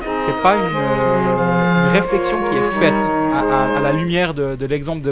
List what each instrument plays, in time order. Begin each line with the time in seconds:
0.00 cello C4, saxophone D#4 G#4, oboe D#5
0.36 cello A#3, saxophone A#4
0.70 cello G#3, saxophone G#4 C5
1.04 cello F#3
1.36 cello F3, oboe F5
2.05 cello A#3, saxophone F4, oboe C#5
2.37 cello G#3, saxophone A#4
2.55 saxophone G#4
2.71 cello G3, saxophone D#4 A#4
3.05 cello D#3
3.36 cello G#3, saxophone G#4, oboe C5